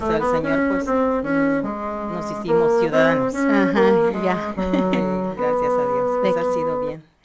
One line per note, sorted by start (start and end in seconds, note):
0.00 0.19 A3
0.19 0.39 B3
0.43 0.84 C#4
0.86 1.23 C4
1.23 1.62 C#4
1.62 2.45 G#3
2.47 2.88 A#3
2.91 3.32 C4
3.32 3.74 C#4
3.74 4.12 A#3
4.12 4.53 G#3
4.55 5.36 F#3
5.36 6.91 B3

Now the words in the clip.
sea el Señor, pues Mm, nos hicimos ciudadanos. Ajá, ya. gracias a Dios. Pues ha sido bien.